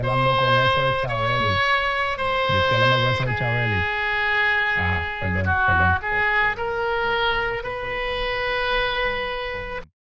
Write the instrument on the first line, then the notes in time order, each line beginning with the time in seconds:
oboe
0.02 C5
1.08 C#5
2.17 C5
3.25 G#4
5.44 F#4
6.01 G#4
6.57 A#4
7.63 B4